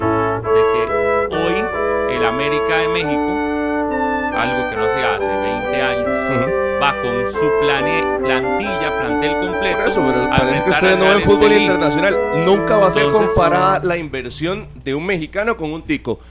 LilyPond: <<
  \new Staff \with { instrumentName = "trumpet" } { \time 4/4 \tempo 4 = 139 a'4 cis''4 e''4 d''4~ | d''4 cis''2 fis''4~ | fis''4 a''4 g''4 fis''4 | g''2 e''4 d''4~ |
d''4 c''4 d''4 e''8 f''8 | g''4 fis''4 g''4 fis''4 | g''2 fis''2 | e''4 d''4 cis''4 d''4 | }
  \new Staff \with { instrumentName = "horn" } { \time 4/4 e'4 a'4 b'4 a'4 | b'4 a'2.~ | a'2 b'4 c''4 | b'4 d''4. c''4. |
b'4 a'4 g'2 | a'1 | b'4 a'2. | b'4 a'8 gis'8 a'2 | }
  \new Staff \with { instrumentName = "trombone" } { \time 4/4 cis'4 e'2 fis'4 | e'2. d'4~ | d'2. a'4 | d'4 g'2.~ |
g'4 e'4 d'4 c'8 d'8 | e'4 d'4 e'4 d'4~ | d'4 e'4 d'2 | b4 e'2 f'4 | }
  \new Staff \with { instrumentName = "tuba" } { \time 4/4 a,4 a4 gis4 fis4 | gis4 a2 d'4~ | d'4 c'4 b4 a4 | g4 b4 c'4 g4~ |
g4 a4 b4 c'4 | cis'4 d'4 cis'4 c'4 | b4 cis'4 d'2 | gis4 e4 a4 d4 | }
>>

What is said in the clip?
de que hoy el América de México, algo que no hacía hace 20 años, va con su plane, plantilla, plantel completo. Por eso, pero parece que ustedes no ven fútbol internacional. Nunca va a ser comparada la inversión de un mexicano con un tico.